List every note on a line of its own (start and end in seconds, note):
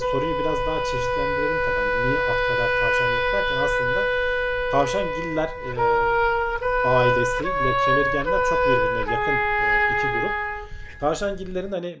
0.00 5.75 B4
5.76 6.58 A#4
6.61 7.43 B4
7.43 8.25 C#5
8.25 9.06 B4
9.06 10.70 G#4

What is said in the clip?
soruyu biraz daha çeşitlendirelim tabii. Hani niye at kadar tavşan yok derken aslında tavşangiller e, ailesi ile kemirgenler çok birbirine yakın e, iki grup. Tavşangillerin hani